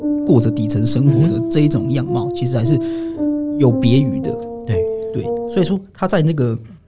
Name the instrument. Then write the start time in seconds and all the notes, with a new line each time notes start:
tuba
0.00 D4
1.04 E4
2.06 F4
2.63 E4
3.16 D4
3.70 C4
4.22 A#3
4.70 A3
5.22 A#3